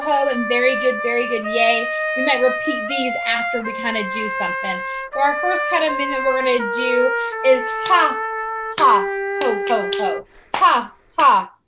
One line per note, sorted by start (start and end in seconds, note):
0.00 1.43 D5
1.43 2.89 D#5
2.89 3.62 F5
3.64 5.10 C5
5.12 5.85 D5
5.86 6.59 C5
6.59 7.31 A#4
7.31 8.77 A4
8.78 10.25 G4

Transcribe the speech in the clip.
ho, and very good, very good, yay. We might repeat these after we kind of do something. So our first kind of movement we're going to do is ha ha, ho, ho, ho. Ha, ha,